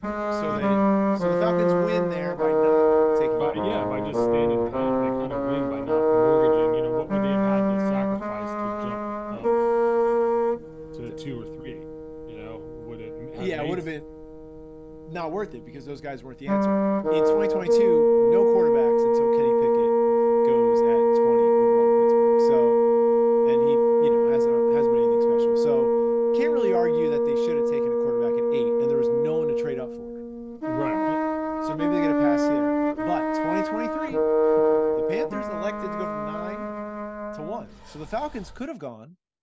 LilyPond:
\new Staff \with { instrumentName = "bassoon" } { \time 4/4 \tempo 4 = 51 gis8 g8 f4 dis4 gis,8 ais,8 | c8 cis8 dis4 g4 gis4 | ais4 dis2.~ | dis2 g8 dis8 ais4~ |
ais1~ | ais1~ | ais2 dis'4 d'4 | dis'4 dis4 gis2 | }